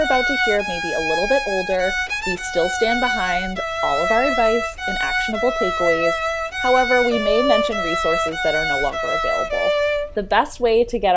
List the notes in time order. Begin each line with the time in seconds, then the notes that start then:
0.00 F#5
0.59 G#5
1.79 F#5
2.09 G#5
2.21 A5
2.37 F#5
3.55 E5
4.77 F#5
5.33 E5
6.51 F#5
7.10 D5
7.71 E5
8.32 F#5
8.92 E5
9.49 D5